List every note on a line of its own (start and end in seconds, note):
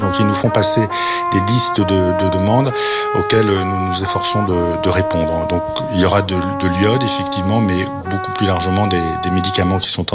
0.00 0.45 C#4
0.45 0.90 D#4
0.90 1.78 F4
1.78 2.68 D#4
2.69 3.55 G#4
3.55 4.00 F#4
4.05 4.49 F4
4.50 6.28 D#4
6.28 8.04 C#4
8.04 9.83 F#4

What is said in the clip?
Donc ils nous font passer des listes de, demandes auxquelles nous nous efforçons de, répondre. Donc il y aura de, l'iode effectivement, mais beaucoup plus largement des, médicaments qui sont